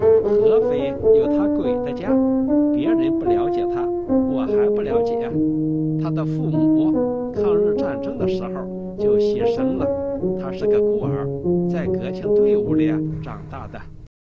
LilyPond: \new Staff \with { instrumentName = "tuba" } { \time 4/4 \tempo 4 = 147 a8 gis8 a8 b8 cis'8 a8 d'4 | b4 c'4 d'4 e'4 | f'2 c'4 gis4 | ais4 dis2. |
dis'4 b4 gis4 cis'4 | fis2 gis4 ais8 c'8 | cis'4 fis4 gis4 cis4 | f4 fis4 gis4 dis4 | }